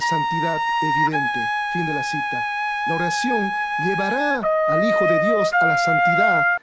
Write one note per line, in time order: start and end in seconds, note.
0.00 1.09 A#5
1.12 4.39 G#5
4.42 5.51 D#5
5.51 6.58 F5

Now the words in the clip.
santidad evidente. Fin de la cita. La oración llevará al Hijo de Dios a la santidad